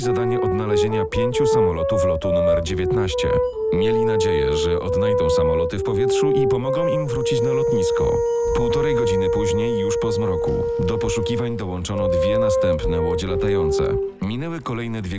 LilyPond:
\new Staff \with { instrumentName = "horn" } { \time 4/4 \tempo 4 = 136 fis'4. gis'8 a'8 b'8 a'4 | cis''4 d''4 fis'4 b'4 | a'2. b'4~ | b'4 g'2 c''4 |
ais'1~ | ais'1~ | ais'2. c''4~ | c''4 ais'4 g'2 | }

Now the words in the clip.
zadanie odnalezienia pięciu samolotów lotu numer 19. Mieli nadzieję, że odnajdą samoloty w powietrzu i pomogą im wrócić na lotnisko. Półtorej godziny później, już po zmroku, do poszukiwań dołączono dwie następne łodzie latające. Minęły kolejne dwie